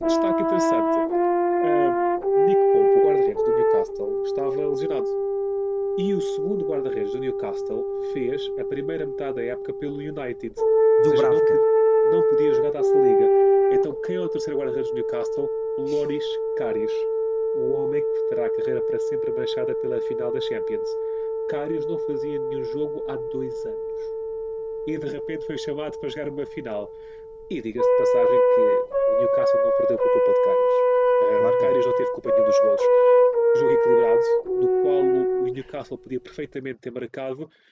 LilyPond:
\new Staff \with { instrumentName = "horn" } { \time 4/4 \tempo 4 = 54 e'4 f'4 g'4 a'8 g'8~ | g'1~ | g'4. a'2 g'8~ | g'8 a'2.~ a'8~ |
a'1~ | a'1~ | a'4 b'4 cis''4 b'4~ | b'4 cis''8 b'8 ais'4 fis'4 | }